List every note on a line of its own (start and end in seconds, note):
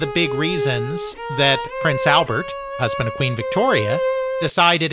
0.00 1.13 G#4
1.16 1.69 A#4
1.69 2.25 C5
2.27 3.39 C#5
3.39 4.50 C5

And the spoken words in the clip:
the big reasons that Prince Albert, husband of Queen Victoria, decided